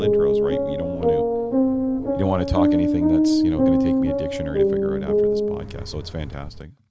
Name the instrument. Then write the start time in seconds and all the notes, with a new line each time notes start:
tuba
0.00 G#3
0.49 C#4
1.02 A#3
1.51 C4
2.05 C#4
2.54 D4
3.01 D#4
3.57 C4
4.05 C#4
4.53 G3
5.06 G#3